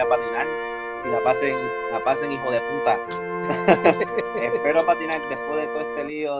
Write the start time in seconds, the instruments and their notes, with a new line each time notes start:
0.00 tuba A#3, trombone F4, horn A#4, trumpet D5
1.01 tuba A3, horn C5, trumpet C5
2.03 tuba A#3, horn A#4, trumpet D5
3.05 tuba F3, horn A4, trumpet C5
4.05 tuba A#3, horn A#4, trumpet D5